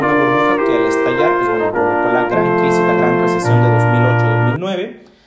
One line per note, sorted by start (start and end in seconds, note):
0.00 0.60 D4
0.00 0.57 F4
0.00 1.43 A#4
0.00 0.57 D5
0.57 1.17 E4
0.57 1.14 G4
0.57 1.72 C5
1.17 1.58 F4
1.17 1.73 F4
1.45 1.72 A4
1.58 1.73 D#4
1.72 2.30 A#3
1.72 2.30 D4
1.72 4.56 F4
1.72 2.30 A#4
2.30 3.44 F3
2.30 3.41 A3
2.30 3.44 C5
3.41 4.56 A#2
3.41 4.55 D4
3.41 4.56 A#4